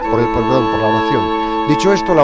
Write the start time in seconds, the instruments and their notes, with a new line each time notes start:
0.00 bassoon A3, clarinet E4, oboe C#5, flute A5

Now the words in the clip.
por el perdón, por la oración. Dicho esto, la